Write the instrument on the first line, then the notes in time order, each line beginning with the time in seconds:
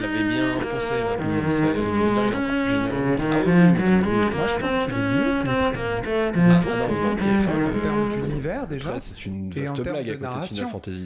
cello
0.00 D#4
0.62 A#3
1.18 D#3
1.75 G#3
2.32 C#4
2.90 C#3
3.19 D#3
3.45 F3
3.77 F#3
4.03 G#3
4.31 A#3
4.61 C4
4.90 C#4
5.45 C4
5.75 A#3
6.05 A3
6.34 F3
6.62 A#3
6.88 G#3
7.20 G3
7.47 D#3
7.72 G#3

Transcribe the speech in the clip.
l'avais bien poncé. euh, Mm. Donc ça, Mm. ça veut dire qu'il est encore plus généreux. euh. Ah oui, oui. Ouais, oui, oui. Moi, je pense qu'il est mieux que le 13. hein. Il est Ah, ah, beaucoup non, mieux non, que mais, le enfin, 13 en le- termes d'univers, déjà. 13, c'est une Et en vaste termes blague de à côté de narration, Final Fantasy